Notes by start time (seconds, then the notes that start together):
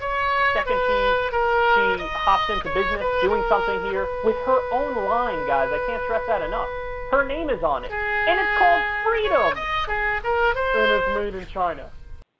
0.00 C#5
0.66 B4
1.31 A#4
1.98 D#5
2.64 C#5
3.00 B4
3.29 A#4
3.94 B4
7.89 G#4
9.23 C#5
9.55 D#5
9.87 G#4
10.23 A#4
10.55 C5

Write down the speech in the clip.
the second she she hops into business doing something here with her own line, guys, I can't stress that enough. Her name is on it, and it's called freedom, and it's made in China.